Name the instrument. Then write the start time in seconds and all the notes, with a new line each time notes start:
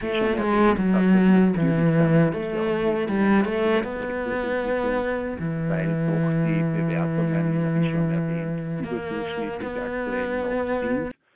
cello
0.01 A3
0.37 G#3
0.77 F#3
1.56 E3
2.33 A3
3.08 G3
3.44 A3
3.83 B3
5.39 E3
8.83 A#3
9.62 B3